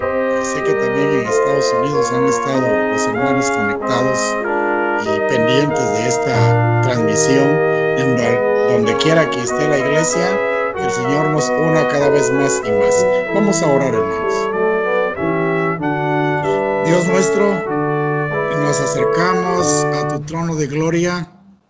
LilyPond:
<<
  \new Staff \with { instrumentName = "trumpet" } { \time 4/4 \tempo 4 = 95 dis''2. cis''4 | dis''4 f''4 dis''4 ais'4 | dis''4 f''2 dis''4~ | dis''2 cis''4 dis''4 |
e''4 fis''8 e''8 dis''4 b'4 | e''2 cis''4 d''4 | e''4 fis''4 e''2 | d''2 cis''4 d''4 | }
  \new Staff \with { instrumentName = "horn" } { \time 4/4 c''4 ais'4 c''4 ais'4 | gis'2. f'4 | ais'4 gis'8 ais'4 f'8 g'4~ | g'4 gis'4. fis'4 b'8~ |
b'4 ais'4 b'4 fis'4 | b'4 a'8 gis'8 a'2 | g'4 fis'4 b'4 a'4~ | a'4 b'4. a'4. | }
  \new Staff \with { instrumentName = "trombone" } { \time 4/4 g'2 f'2 | dis'4 cis'4 c'4 d'4 | dis'2 d'4 ais4~ | ais4 b4 cis'4 fis'8 e'16 dis'16 |
gis'4 fis'2 dis'8 cis'8 | b4 e'2 a8 b8 | cis'4 d'2 cis'4 | fis'4 e'4. fis'16 g'16 fis'4 | }
  \new Staff \with { instrumentName = "tuba" } { \time 4/4 c'4 g4 a4 ais4 | c'4 cis'4 gis2 | g8 dis8 ais4 ais,4 dis4~ | dis4 gis4 ais4 b4 |
cis'4 fis4 b4 a4 | gis8 fis8 e4 a8 g8 fis4 | e4 d4 g4 a4 | d4 gis4 a4 d4 | }
>>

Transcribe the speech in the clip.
Sé que también en Estados Unidos han estado los hermanos conectados y pendientes de esta transmisión, donde quiera que esté la iglesia, que el Señor nos una cada vez más y más. Vamos a orar, hermanos. Dios nuestro, nos acercamos a tu trono de gloria,